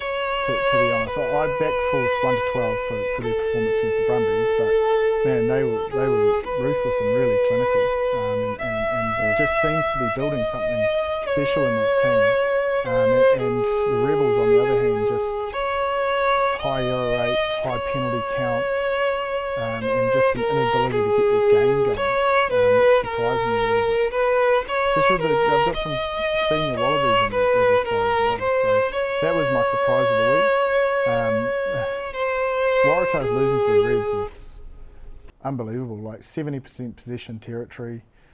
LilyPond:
\new Staff \with { instrumentName = "violin" } { \time 4/4 \tempo 4 = 56 cis''4 b'2 a'4~ | a'4. gis'8 b'2 | e''4. dis''4 cis''4. | c''8 gis'2 cis''4 dis''8~ |
dis''8 cis''2 c''8 ais'8 gis'8~ | gis'8 cis''8 b'8 ais'4 b'8 cis''8 ais'8 | dis''4 cis''8 b'8 ais'8 c''8 cis''4~ | cis''2 c''4 gis'4 | }